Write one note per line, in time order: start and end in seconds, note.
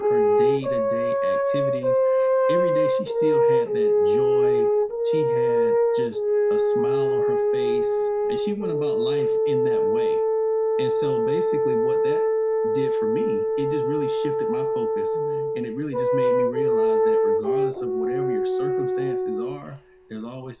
0.00 0.60 G#4
0.62 1.82 C#5
1.82 3.04 C5
3.06 3.66 A#4
3.66 4.89 G#4
4.89 6.12 A#4
6.12 8.57 G#4
8.59 15.92 A4
15.92 16.53 B4
16.53 17.43 A4
17.43 17.74 G4
17.76 19.60 F#4